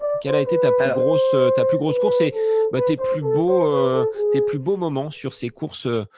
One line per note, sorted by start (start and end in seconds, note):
0.00 0.23 D5
0.25 0.45 C5
0.45 0.91 B4
0.91 1.83 C5
1.85 2.31 B4
2.32 2.73 A4
2.73 2.96 B4
2.97 3.20 C5
3.22 3.45 A4
3.46 3.69 C5
3.70 3.92 B4
3.92 4.14 A4
4.14 4.60 G#4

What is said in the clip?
Quelle a été ta plus grosse ta plus grosse course et bah, tes plus beaux tes plus beaux moments sur ces courses